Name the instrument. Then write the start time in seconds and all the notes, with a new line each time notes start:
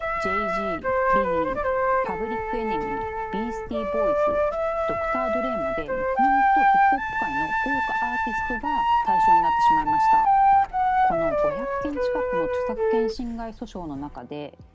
flute
0.00 E5
0.83 C5
1.23 B4
1.44 C5
1.54 D5
1.63 C5
2.04 A4
3.72 D5
4.51 E5
5.87 C5
6.15 G5
6.97 A5
8.63 A#5
9.05 A5
9.42 A#5
9.85 A5
10.24 G5
10.71 F#5
11.11 E5
11.30 D5
11.50 C#5
11.94 B4
12.75 A4